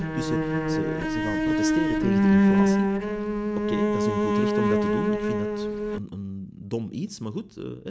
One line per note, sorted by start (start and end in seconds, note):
0.00 1.00 D#3
1.01 2.01 D#4
2.01 3.00 G3
3.00 5.98 G#3